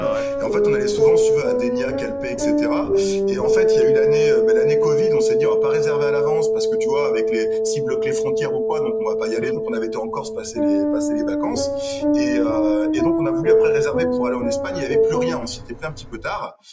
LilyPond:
\new Staff \with { instrumentName = "tuba" } { \time 4/4 \tempo 4 = 125 cis'4 gis4 a4 b4 | cis'4 d'4 g4 a4~ | a1~ | a1~ |
a1~ | a2 d'2 | cis'4 d'4 dis'4 e'4 | a4 b4 cis'4 a8 b8 | }